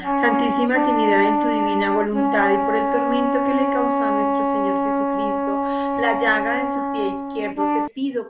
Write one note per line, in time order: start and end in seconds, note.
0.00 0.68 C#4
0.70 2.06 D4
2.08 7.54 C#4
7.54 7.88 D4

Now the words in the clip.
Santísima Trinidad, en tu divina voluntad y por el tormento que le causó a nuestro Señor Jesucristo, la llaga de su pie izquierdo, te pido